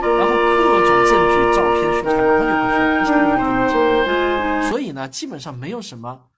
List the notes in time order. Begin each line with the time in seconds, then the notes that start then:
0.00 A#3 F4 D5 A#5
2.03 D#3 D#4 A#4 G5
2.70 D#4
3.05 D4
3.37 C4 C5
3.72 A#3
4.05 G#3 F4 G#5
4.38 D#4